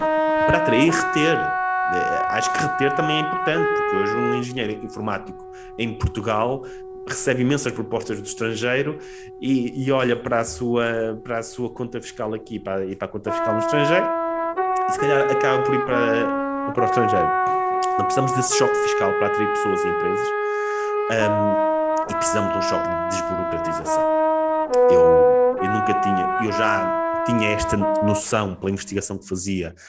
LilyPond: \new Staff \with { instrumentName = "trombone" } { \time 4/4 \tempo 4 = 68 dis'4 fis'2. | gis'4 fis'2.~ | fis'1~ | fis'2. e'4~ |
e'8 fis'8 gis'4 cis'4 fis'4~ | fis'4 gis'2. | dis'4 e'2 dis'4 | b4 fis'4 e'4. dis'8 | }